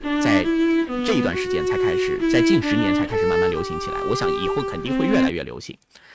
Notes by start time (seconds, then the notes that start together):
0.03 D4
0.44 E4
0.87 B3
1.31 F#4
2.20 E4
2.62 D4
3.11 A4
3.53 G4
4.86 C4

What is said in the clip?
在这一段时间才开始，在近十年才开始慢慢流行起来。我想以后肯定会越来越流行。